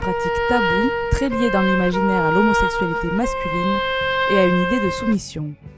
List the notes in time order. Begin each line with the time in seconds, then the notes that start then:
0.00 A#4
1.30 C5
1.92 A#4
3.22 C5